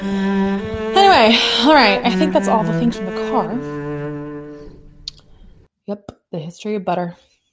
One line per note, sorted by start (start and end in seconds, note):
0.00 0.58 G3
0.59 1.14 A3
1.14 1.72 A#3
1.75 2.03 B3
2.03 2.32 F#3
2.33 2.59 G3
2.59 2.88 E3
2.93 3.49 A3
3.49 4.65 D3